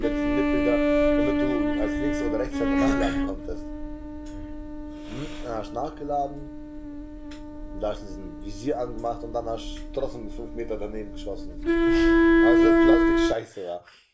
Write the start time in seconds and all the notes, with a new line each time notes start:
0.02 D4
2.50 C#4
3.33 D4
11.66 E4